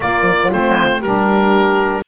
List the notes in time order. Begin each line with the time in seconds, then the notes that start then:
0.00 A#3 F4 D5
0.52 A3 C4 C5
0.99 G3 D4 G4 A#4